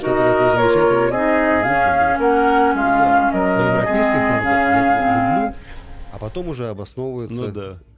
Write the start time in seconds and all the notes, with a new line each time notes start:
0.00 D#4 F#4 A#4 D#5
0.56 A#3 F4 C#5
1.09 C4 D#4 G#4 D#5
1.63 C#4 F5
2.18 A#3 A#4 F#5
2.73 G#3 F4 F5
3.31 F#3 A#4 D#5
3.84 G#3 C4 G#4
4.41 C#3 C#4 F5
4.95 C4